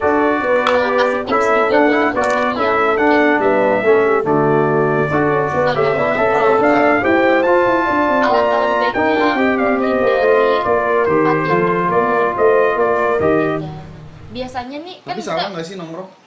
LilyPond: <<
  \new Staff \with { instrumentName = "trumpet" } { \time 4/4 \tempo 4 = 141 d''2. e''4 | fis''4 d''4 e''4 fis''4 | e''2 d''2~ | d''4. e''2 f''8~ |
f''8 g''4 a''2 ais''8~ | ais''4 g''4. f''8 dis''4~ | dis''4 d''4 c''2 | d''4 dis''4 d''4 dis''4 | }
  \new Staff \with { instrumentName = "horn" } { \time 4/4 a'4 b'2 a'4~ | a'4 b'4 a'2 | b'4 a'8 g'8 fis'2 | a'4 b'8 cis''8 d''8 e''8 cis''8 d''8~ |
d''8 c''2 d''4.~ | d''4 ais'4 dis''8 d''8 c''4~ | c''4 ais'2 a'4 | ais'4 c''4 ais'2 | }
  \new Staff \with { instrumentName = "trombone" } { \time 4/4 fis'2 g'4 e'4 | d'8 e'8 fis'4 e'4 d'4~ | d'4 cis'4 a2 | fis'4. g'8 e'8 a'4.~ |
a'8 g'4 f'2~ f'8~ | f'4 dis'8 f'8 g'2 | f'2 g'4 f'4~ | f'2. g'4 | }
  \new Staff \with { instrumentName = "tuba" } { \time 4/4 d'4 b2 cis'4 | d'4 b4 cis'4 d'4 | g4 a4 d2 | d'8 cis'8 b8 a8 b8 cis'8 a8 d'8~ |
d'8 e'4 f'8 e'8 d'8 c'8 ais8~ | ais4 dis'8 d'8 c'4. ais8 | a4 ais4 dis4 f4 | ais4 a4 ais4 dis4 | }
>>